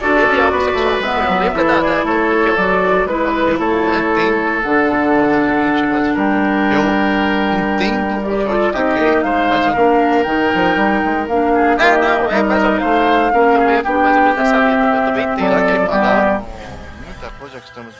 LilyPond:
<<
  \new Staff \with { instrumentName = "flute" } { \time 4/4 \tempo 4 = 117 d''2 e''4. d''8 | cis''4 d''4 b'4 cis''4~ | cis''4 fis''2. | g''1 |
d''4 dis''4 f''2 | g''2 f''4 dis''4~ | dis''4 f''2 g''4 | e''2 d''2 | }
  \new Staff \with { instrumentName = "oboe" } { \time 4/4 a'4 b'2 a'8 gis'8 | a'2 b'4 a'4~ | a'1 | ais'1~ |
ais'8 a'8 g'4 c''4 ais'4~ | ais'2~ ais'8 gis'8 g'4 | ais'4 c''4 ais'8 gis'8 g'4~ | g'2 a'4 g'4 | }
  \new Staff \with { instrumentName = "clarinet" } { \time 4/4 fis'2 b4 e'4~ | e'4 fis'4 e'2~ | e'4 d'2.~ | d'1 |
g'8 f'8 dis'2 d'4 | dis'2 d'4 ais4 | dis'2 cis'4 d'4 | c'2. b4 | }
  \new Staff \with { instrumentName = "bassoon" } { \time 4/4 d'8 cis'8 b8 a8 gis8 fis8 e4 | a4 fis4 gis4 a4~ | a4 d2. | g1~ |
g4 c'8 ais8 gis4 ais4 | dis8 f8 g8 gis8 ais4 dis4 | g4 a4 ais4 b4 | c'2 fis4 g4 | }
>>